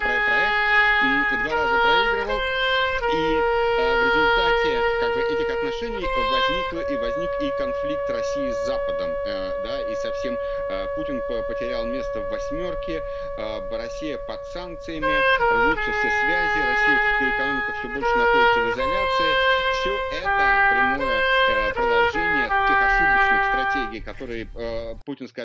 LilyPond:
\new Staff \with { instrumentName = "oboe" } { \time 4/4 \tempo 4 = 80 gis'2 ais'4 c''4 | ais'1 | c''4 cis''2.~ | cis''1~ |
cis''1 | c''8 ais'8 gis'2. | ais'4 c''2 g'4 | c''4 ais'8 gis'8 g'2 | }